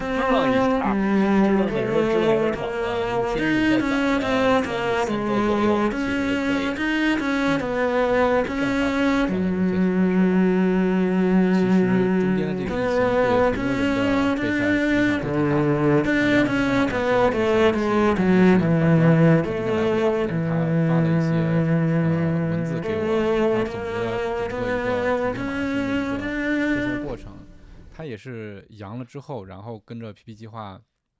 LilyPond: \new Staff \with { instrumentName = "cello" } { \time 4/4 \tempo 4 = 71 c'4 g4 a4 ais4 | dis'8 cis'8 c'8 ais8 gis4 cis'4 | dis'8 cis'8 b4 cis'4 fis4~ | fis2. b4 |
cis'4 d'4 d4 d'8 cis'8 | b8 a8 gis8 fis8 e4 a4 | e2. a4 | ais4 b4 cis'4 d'4 | }